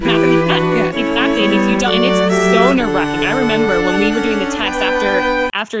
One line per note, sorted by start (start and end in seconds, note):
0.01 0.93 E3
0.01 0.45 E4
0.01 0.47 G4
0.01 0.90 B4
0.45 0.92 D4
0.45 0.93 F#4
0.90 1.39 A3
0.90 1.37 C#4
0.90 1.84 E4
0.90 1.83 C#5
1.37 1.85 G3
1.37 1.83 B3
1.83 2.77 F#3
1.83 2.77 A3
1.83 2.30 F#4
1.83 2.29 D5
2.29 2.76 G4
2.29 2.75 E5
2.77 3.70 D3
2.77 5.50 D4
2.77 4.62 A4
2.77 4.61 F#5
3.70 4.13 D4
4.13 4.59 C#4
4.59 5.50 B3
4.59 5.50 B4
4.59 5.50 G5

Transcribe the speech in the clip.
pass the test. Yeah. Exactly. And if you don't, and it's so nerve wracking. I remember when we were doing the test after after